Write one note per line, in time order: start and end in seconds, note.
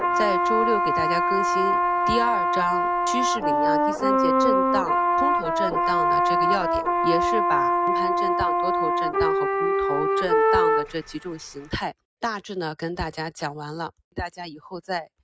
0.00 3.41 F4
3.41 3.98 D4
3.99 4.85 C4
4.87 5.43 F4
5.43 5.72 E4
5.74 6.59 F4
6.59 6.84 E4
6.84 9.13 F4
9.13 10.27 G4
10.28 10.85 A4